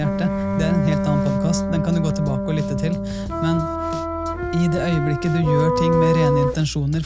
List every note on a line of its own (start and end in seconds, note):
0.01 3.28 G3
3.28 4.35 E4
4.35 5.43 F4
5.43 6.52 B3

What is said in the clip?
hjertet. Det er en helt annen podkast. Den kan du gå tilbake og lytte til. Men i det øyeblikket du gjør ting med rene intensjoner